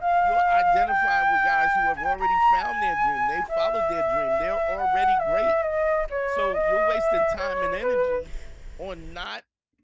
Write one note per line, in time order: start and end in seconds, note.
0.00 0.86 F5
0.86 1.95 G5
1.95 2.04 G#5
2.04 2.15 G5
2.20 2.59 A#5
2.59 3.46 G#5
3.48 4.77 E5
4.77 5.19 F#5
5.19 5.62 E5
5.62 6.06 D#5
6.10 6.53 C#5
6.53 6.93 D#5
6.93 7.36 E5
7.37 7.80 C#5
7.81 8.24 B4